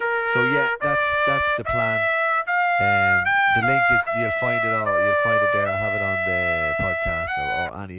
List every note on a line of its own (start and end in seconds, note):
0.00 0.79 A#4
0.81 1.62 D5
1.65 2.46 E5
2.47 3.25 F5
3.25 3.62 G5
3.62 4.02 F5
4.05 4.85 E5
4.85 5.65 D5
5.65 7.27 E5
7.27 7.68 F#5